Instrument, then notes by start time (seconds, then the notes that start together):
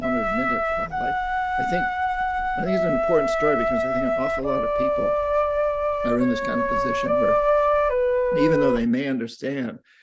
flute
0.01 E5
0.90 F#5
2.65 E5
4.42 D5
6.18 C#5
7.06 D5
7.89 B4